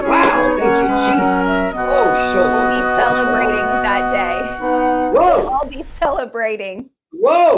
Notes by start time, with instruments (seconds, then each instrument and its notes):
0.00 bassoon C#4, clarinet E4, oboe G#4, flute C#5
0.28 bassoon B3, clarinet D#4
0.55 bassoon A#3, oboe C#5, flute F#5
0.61 clarinet C#4
0.87 bassoon G#3, oboe B4
1.15 bassoon F#3, oboe A#4
1.46 flute E5
1.71 bassoon B2, clarinet B3, oboe F#4, flute D#5
4.58 bassoon B3, clarinet D#4, flute F#5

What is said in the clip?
Wow. Thank you, Jesus. Oh, show We'll be celebrating that day. Whoa. We'll all be celebrating Whoa.